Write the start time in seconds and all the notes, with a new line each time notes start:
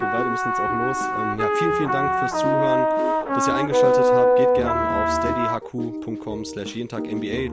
0.00 F#4
1.38 G#4
1.87 F#4
2.32 D#4
3.26 C#4
3.70 B3
4.66 E4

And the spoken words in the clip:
Wir beide müssen jetzt auch los. Ähm, ja, vielen, vielen Dank fürs Zuhören, dass ihr eingeschaltet habt. Geht gern auf steadyhq.com slash jeden Tag NBA.